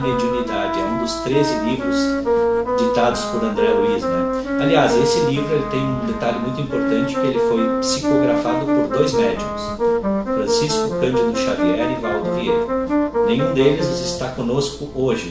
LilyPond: \new Staff \with { instrumentName = "bassoon" } { \time 4/4 \tempo 4 = 135 b4 e'2 dis'4 | cis'4 ais4 b4 gis4 | ais4 c'4 cis'4 ais4 | gis2. cis'4 |
c'8 ais8 c'4 d'4 dis'8 d'8 | c'8 ais8 gis4 ais8 g8 c'8 ais8 | a8 f8 ais8 c'8 d'8 dis'8 f'8 f8 | ais8 c'8 d'8 ais8 c'8 c8 f4 | }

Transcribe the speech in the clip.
Mediunidade. É um dos 13 livros ditados por André Luiz, né? Aliás, esse livro ele tem um detalhe muito importante que ele foi psicografado por dois médiums, Francisco Cândido Xavier e Valdo Vieira. Nenhum deles está conosco hoje,